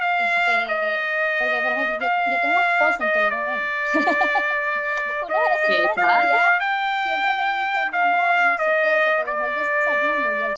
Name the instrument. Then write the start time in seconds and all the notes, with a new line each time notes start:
trumpet
0.00 F5
0.68 D#5
2.00 F5
2.99 D#5
3.30 D5
5.28 D#5
5.96 F5
6.60 G5
7.92 F5
8.58 D#5
9.26 D5